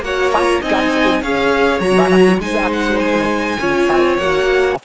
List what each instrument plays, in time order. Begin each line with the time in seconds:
0.00 cello A#3, viola F#4, violin C#5 F#5
0.30 viola F4, violin A#5
0.61 cello C4, viola D#4, violin D#5 G#5
1.21 cello C#4, viola G#4, violin C#5 F5
1.79 cello F#3, viola F#4, violin A#5
2.38 cello G#3, viola D#4, violin C5 G#5
2.72 violin F#5
2.99 violin G#5
3.59 cello C#4, viola F4, violin C#5
3.90 cello C4
4.17 cello A#3, viola F#4, violin F#5